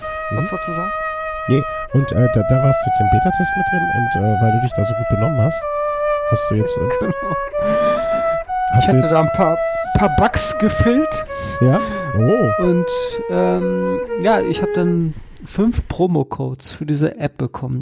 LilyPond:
\new Staff \with { instrumentName = "flute" } { \time 4/4 \tempo 4 = 128 dis''1 | cis''8 dis''8 e''4 fis''4 g''4~ | g''4 fis''4 e''2 | d''2 b'4 cis''4 |
d''4 e''4 fis''4 e''4~ | e''4 fis''4 dis''2 | cis''2 dis''4 b'4 | ais'4 b'4 ais'4 gis'4 | }